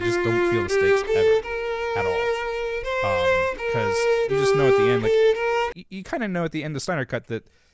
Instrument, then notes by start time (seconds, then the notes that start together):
violin
0.00 F4
0.68 G4
1.06 A4
1.42 A#4
2.83 C5
3.57 A#4
4.29 G4
5.02 A4
5.34 A#4